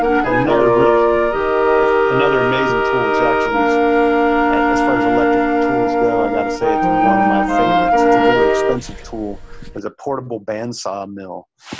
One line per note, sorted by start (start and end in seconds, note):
0.00 0.22 A#3
0.00 0.23 D4
0.00 0.22 A#4
0.00 0.25 F#5
0.22 0.45 B3
0.22 0.45 D#4
0.22 0.44 G#4
0.22 0.45 G#5
0.45 1.33 A#3
0.45 1.31 F4
0.45 7.47 A#4
0.45 1.31 D5
1.31 3.09 D#3
1.31 3.50 G4
1.31 3.50 D#5
3.09 3.52 D#4
3.51 6.58 A#3
3.51 6.58 D4
3.51 6.59 F5
6.59 6.81 D#3
6.59 7.93 D#4
6.59 7.47 G5
6.81 7.02 F3
7.02 7.46 G3
7.47 7.65 G#3
7.47 7.91 C5
7.47 8.33 F5
7.65 7.87 F3
7.91 8.32 A#3
7.91 8.34 D4
7.91 8.79 A#4
8.32 8.75 D#3
8.32 8.77 G4
8.32 8.77 D#5